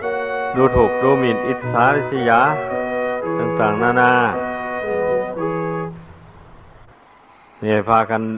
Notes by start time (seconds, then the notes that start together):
0.00 A#3 F#4 C#5 F#5
0.53 B3 B4 D#5
1.60 B2 D#4 F#4 B4
2.14 A#3 F#4 C#5 F#5
2.44 E5
2.69 B3 D#5
2.83 B4
3.21 E3 G#4 C#5
3.76 F#3 F#4 A#4
4.31 B3 B4 D#5
4.81 G#3 B3
5.09 F#3
5.35 E3 G#4 C#5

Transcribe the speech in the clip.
ดูถูกดูหมิ่นอิจฉาริษยาต่าง ๆ นานาเนี่ยพากัน